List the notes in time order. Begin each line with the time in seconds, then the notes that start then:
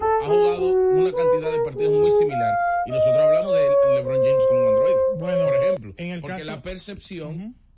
0.00 A4
0.26 G#4
0.57 F#4
1.12 B4
1.42 A#4
1.75 G#4
2.29 F5
2.89 D#5
3.44 C#5
4.03 C5
5.20 C#5